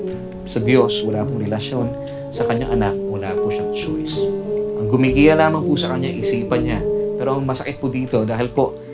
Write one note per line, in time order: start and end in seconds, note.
0.00 0.59 F#3
0.60 1.19 G#3
1.19 1.76 C#3
1.76 2.34 C#4
2.35 2.65 A#3
2.66 3.25 G3
3.25 3.83 G#3
3.83 4.12 D#3
4.15 4.44 G3
4.44 4.99 G#3
4.99 5.58 G3
5.59 6.18 F3
6.20 6.47 G3
6.47 6.76 D#3
6.78 7.37 G#3